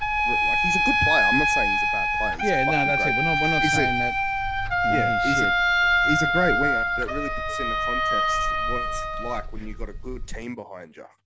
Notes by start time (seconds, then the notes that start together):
0.00 G#5
2.39 G5
4.70 F5
7.07 D#5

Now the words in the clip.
like he's a good player. I'm not saying he's a bad player. He's yeah, no, that's great- it. We're not we're not he's a- saying that. Know, Yeah, he's, he's a- shit. He's a great winger, but it really puts into context what it's like when you've got a good team behind you.